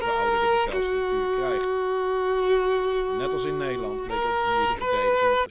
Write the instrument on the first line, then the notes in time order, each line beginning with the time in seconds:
violin
0.00 A#4
0.72 F#4
4.09 A#4
4.80 B4